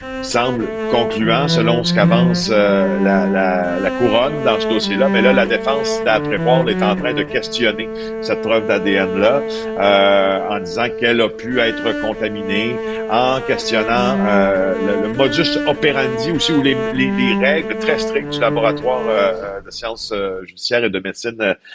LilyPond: \new Staff \with { instrumentName = "cello" } { \time 4/4 \tempo 4 = 99 c'8 b8 a4 e4 f4 | g2 c'4 a4 | g4 a4 d8 e8 fis8 d8 | a1~ |
a2. d'4 | a2 ais8 a8 g4 | a4 d'4 a4 ais8 a8 | g4 a4 d4 a4 | }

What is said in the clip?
semble concluant selon ce qu'avance euh, la, la, la, couronne dans ce dossier-là. Mais là, la défense, c'était à prévoir, est en train de questionner cette preuve d'ADN-là euh, en disant qu'elle a pu être contaminée, en questionnant euh, le, modus operandi aussi, ou les, les, les, règles très strictes du laboratoire euh, de sciences judiciaires et de médecine